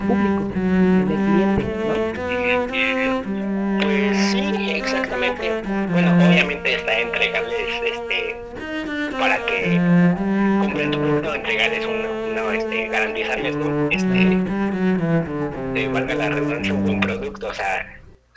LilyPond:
\new Staff \with { instrumentName = "cello" } { \time 4/4 \tempo 4 = 112 g4 fis4 g4 a4 | b4 c'4 g2~ | g4 c'8 b8 a8 g8 f4 | ais1 |
dis'8 d'8 c'8 ais8 f4 g4 | d4 a2.~ | a4 d4 fis4 g8 fis8 | e8 d8 c4 d4 g,4 | }